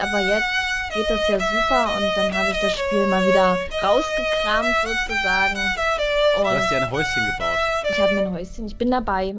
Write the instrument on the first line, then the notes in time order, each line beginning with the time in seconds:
violin
0.00 F#5
0.90 D#5
1.39 E5
1.85 D#5
2.32 E5
2.52 D#5
2.76 C#5
3.70 D#5
4.62 E5
4.85 F#5
5.09 G5
5.55 F#5
5.77 E5
5.98 D5
6.44 E5
6.93 F#5
7.40 E5
7.83 D5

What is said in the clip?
Aber jetzt geht das ja super und dann habe ich das Spiel mal wieder rausgekramt sozusagen. Du Und hast dir ein Häuschen gebaut. Ich habe mir ein Häuschen. Ich bin dabei.